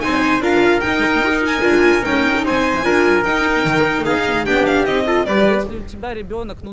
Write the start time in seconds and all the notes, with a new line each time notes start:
0.00 C4 D#4 C5 G#5
0.40 D4 F4 A#4 F5
0.80 D#4 G5
0.86 D#4
1.45 G#5
1.60 D4 F4
2.00 C#4 D#4 G5
2.44 C4 C5 G#5
2.83 D4 F4 A#4
3.23 D#4 G5
3.64 D#3
4.04 D#4 G#4 F5
4.44 B3 D4 G4 G5
4.65 F5
4.85 C4 D#4 D#5
5.06 F4 A4
5.25 G3 G4 B4 D5